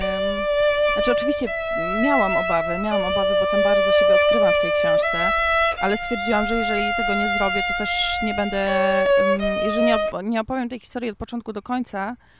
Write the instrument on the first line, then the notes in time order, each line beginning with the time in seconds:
violin
0.00 D5
1.46 E5
2.90 D5
5.01 E5
5.76 F5
8.66 C#5
9.39 D#5